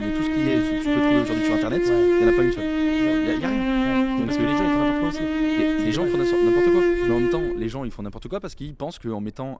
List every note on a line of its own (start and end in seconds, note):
0.00 0.85 D#4
0.85 1.24 D4
1.24 1.67 D#4
1.70 2.56 F4
2.56 3.41 D#4
3.41 4.26 C4
4.28 5.14 D4
5.14 5.98 D#4
5.98 7.69 F4